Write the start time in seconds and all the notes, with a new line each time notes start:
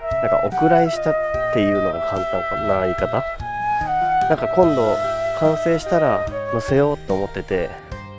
0.00 E5
0.49 F#5
0.85 E5
0.96 D#5
1.92 E5
3.39 G#5
3.86 F#5
4.36 E5
5.81 D#5
6.30 C#5